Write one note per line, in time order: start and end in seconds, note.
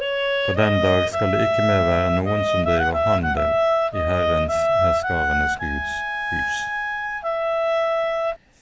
0.00 0.55 C#5
0.55 1.11 D#5
1.11 2.22 E5
2.24 2.64 D#5
2.64 2.78 E5
2.78 2.92 F#5
2.92 3.20 E5
3.21 3.35 F#5
3.35 3.91 E5
3.92 4.47 D#5
4.47 5.02 E5
5.02 5.57 F#5
5.58 7.22 G#5
7.22 8.33 E5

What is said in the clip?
På den dag skal det ikke mer være noen som driver handel i Herrens, herskarenes Guds hus.